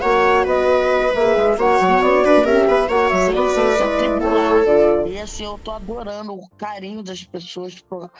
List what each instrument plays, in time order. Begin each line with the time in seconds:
0.00 bassoon A#3, horn F#4, viola C#5, flute F#5
0.43 bassoon B3, viola B4, flute D#5
1.14 bassoon A#3, horn G#4, flute E5
1.36 bassoon G#3
1.57 bassoon A#3, horn F#4, viola C#5, flute F#5
1.80 bassoon F#3
2.01 bassoon B3, flute D5
2.24 bassoon D4, viola B4
2.44 bassoon C#4, horn G4, viola A#4, flute E5
2.67 bassoon B3, viola B4
2.88 bassoon A#3, horn F#4, viola C#5, flute F#5
3.09 bassoon F#3, flute E5
3.33 bassoon B3, viola B4, flute D5
3.55 bassoon A3
3.78 bassoon G#3, horn E4
4.20 bassoon A3, viola A4, flute C#5
4.65 bassoon D3, horn F4, flute D5